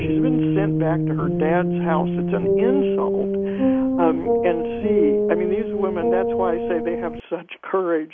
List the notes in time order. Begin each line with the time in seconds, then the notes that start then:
0.00 D#3
1.21 F3
2.42 G3
3.57 C4
4.25 A#3
4.81 G#3
6.00 A#3